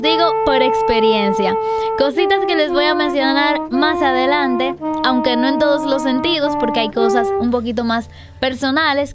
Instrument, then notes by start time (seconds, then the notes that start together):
saxophone
0.00 A4
2.12 G4
2.63 F4
3.16 D#4
3.68 F4
4.77 D#4
6.39 D4
6.93 G4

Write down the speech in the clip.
digo por experiencia. Cositas que les voy a mencionar más adelante aunque no en todos los sentidos, porque hay cosas un poquito más personales